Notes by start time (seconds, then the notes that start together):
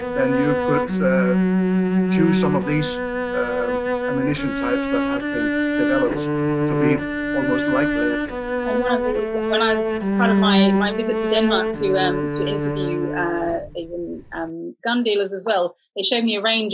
0.00 B3
0.88 F#3
2.62 B3
4.36 C#4
5.20 D4
6.14 D3
6.98 D4
8.29 B3
9.14 A3
10.00 G3
10.87 A3
11.74 D3